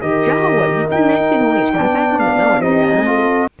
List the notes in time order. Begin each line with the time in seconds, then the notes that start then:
0.00 D#3 G4 A#4 D#5
0.86 D#4 G5
1.73 B3 D4 D5
2.19 F5
2.59 C4 D#4 G4 D#5
3.05 F4 A4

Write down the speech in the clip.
然后我一进那系统里查，发现根本就没有我这人。